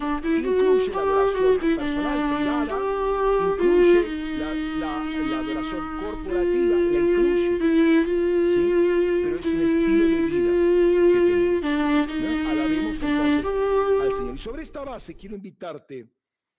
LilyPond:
\new Staff \with { instrumentName = "viola" } { \time 4/4 \tempo 4 = 134 d'8 e'8 fis'4 g'4 fis'8 e'8 | d'2 g'2 | f'4 dis'2.~ | dis'2 f'2~ |
f'4 e'4 f'2~ | f'4 e'2 f'4~ | f'2 d'4 dis'4~ | dis'4 d'4 g'2 | }